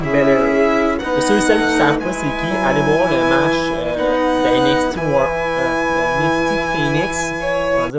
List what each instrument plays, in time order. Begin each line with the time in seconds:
0.00 bassoon C#4, cello E4, violin G#4 E5
0.98 bassoon B3, cello D#4, violin B4 F#5
1.50 bassoon A3
1.99 bassoon G#3, cello E4, violin G#5
2.48 bassoon F#3
3.02 bassoon E3
3.93 bassoon B3, cello D#4, violin F#5
4.94 bassoon E3, cello E4, violin G#5
7.40 violin C#5